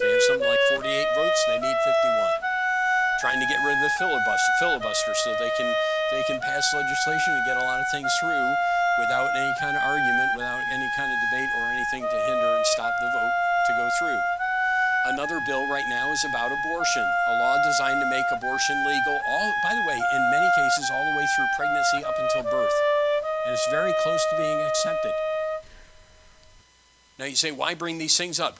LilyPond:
\new Staff \with { instrumentName = "clarinet" } { \time 4/4 \tempo 4 = 75 b'8 cis''8 dis''4 e''4 fis''4 | gis''4 fis''4 dis''2 | fis''2 f''2 | g''4 gis''2 dis''4 |
f''2 fis''4 gis''4~ | gis''4 f''2 g''4 | gis''4 f''4 g''4 f''8 dis''8 | d''4 dis''2. | }